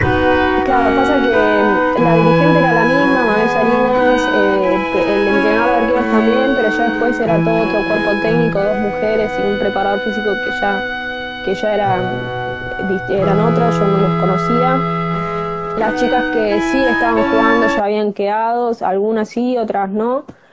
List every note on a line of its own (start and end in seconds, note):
0.00 0.67 B3
0.00 0.66 D#4
0.00 1.31 F#4
0.00 0.65 B4
0.67 1.33 A#3
0.67 1.30 C#4
0.67 1.96 F#5
1.30 1.99 B3
1.30 1.96 D#4
1.30 5.27 B4
1.96 2.98 E3
1.96 3.29 E4
1.96 3.91 G#5
2.99 3.30 F#3
3.30 3.62 G#3
3.30 3.95 B3
3.63 3.96 A3
3.91 4.62 B3
3.91 4.61 D#4
3.91 4.57 F#5
4.62 4.94 E4
4.62 6.56 E4
4.62 5.94 G#5
4.94 5.27 D#4
5.27 5.60 C#4
5.27 6.61 C#5
5.60 5.93 B3
5.93 6.92 A3
5.93 7.26 F#5
6.56 7.22 D#4
6.56 17.14 B4
6.92 7.25 G#3
7.25 7.57 E3
7.25 8.57 E4
7.25 8.55 G#5
7.57 7.90 F#3
7.92 8.25 G#3
8.25 8.58 E3
8.55 11.85 B3
8.55 13.19 D#4
8.55 13.17 F#5
11.85 13.17 B2
13.18 15.14 E3
13.18 15.83 G#4
13.18 15.81 E5
15.14 15.80 G#3
15.81 16.48 B3
15.81 16.48 D#4
15.81 16.47 F#5
16.48 17.80 E4
16.48 16.81 E4
16.48 17.16 G#5
16.82 17.15 D#4
17.14 17.80 C#4
17.14 17.80 C#5
17.14 17.80 A5